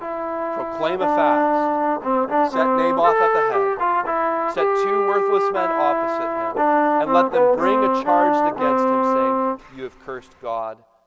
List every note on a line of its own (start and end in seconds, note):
0.00 0.99 E4
0.99 2.00 D4
2.03 2.28 C4
2.28 2.51 D4
2.51 3.02 C4
3.03 3.52 A4
3.52 3.77 G4
3.79 4.05 F4
4.06 4.56 E4
4.56 5.54 G4
5.54 6.55 E4
6.57 7.05 D4
7.05 7.30 C4
7.32 7.58 B3
7.58 8.04 C4
8.04 8.54 D4
8.57 9.58 C4